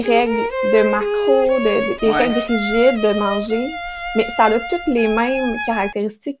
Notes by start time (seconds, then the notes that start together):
0.02 G#4
0.25 A#4
0.50 C5
0.98 G#4
1.48 C#5
1.99 D#5
2.47 F5
2.96 D#5
3.49 F5
4.96 G#5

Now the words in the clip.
règles de macro, de, des règles rigides de manger mais ça a toutes les mêmes caractéristiques